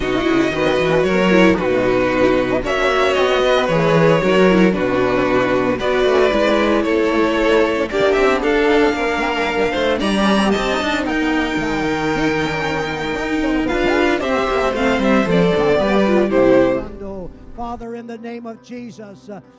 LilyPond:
<<
  \new Staff \with { instrumentName = "violin" } { \time 4/4 \tempo 4 = 114 dis''2 cis''4 b'4~ | b'4 e''4 dis''4 cis''4~ | cis''4 b'2 d''4~ | d''4 cis''2 d''8 e''8 |
f''2. ais''4 | a''4 g''2.~ | g''2 f''4 e''4 | f''8 e''8 d''2 c''4 | }
  \new Staff \with { instrumentName = "violin" } { \time 4/4 fis'4 b'4 ais'4 fis'4~ | fis'4 cis''4. b'4. | ais'4 fis'2 b'4~ | b'4 a'2 g'4 |
a'4 ais'4. c''8 d''4 | dis''4 ais'2.~ | ais'2 b'4 c''4~ | c''2 b'4 g'4 | }
  \new Staff \with { instrumentName = "viola" } { \time 4/4 dis'8 e'8 fis'4. e'8 dis'4~ | dis'4 fis'2 gis'4 | fis'8 e'8 d'2 fis'4 | e'2. d'4~ |
d'2. g'4~ | g'8 dis'2.~ dis'8~ | dis'2 f'4 g'4 | c'4 a'4 g'8 f'8 e'4 | }
  \new Staff \with { instrumentName = "cello" } { \time 4/4 b,8 cis8 dis8 e8 fis4 b,4~ | b,4 ais4 b4 e4 | fis4 b,2 b8 a8 | gis4 a2 ais8 c'8 |
d'4 ais4. a8 g4 | c'8 d'8 dis'4 dis2~ | dis4 dis'4 d'4 c'8 ais16 c'16 | a8 g8 f8 d8 g4 c4 | }
>>